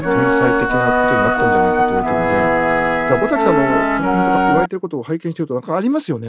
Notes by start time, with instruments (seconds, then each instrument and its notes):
0.00 bassoon A#3, clarinet C#4, oboe F#4, flute C#5
0.67 clarinet B3, bassoon B3, flute D#5
1.34 bassoon D#3, flute F#5
2.01 bassoon E3, oboe G#4, flute E5
3.31 bassoon A3, clarinet C#4, oboe A4
3.68 bassoon G#3
4.00 bassoon F#3, oboe A#4, flute F#5